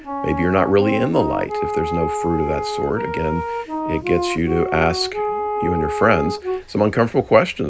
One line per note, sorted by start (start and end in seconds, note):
0.00 0.73 C#4
0.75 1.10 C4
1.10 1.46 D#4
1.46 2.92 G#4
2.93 3.65 A#4
3.65 4.01 D#4
4.01 4.37 F4
4.41 5.11 F#4
5.11 6.39 G#4
6.41 6.60 F#4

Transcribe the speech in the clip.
Maybe you're not really in the light if there's no fruit of that sort. Again, it gets you to ask you and your friends some uncomfortable questions.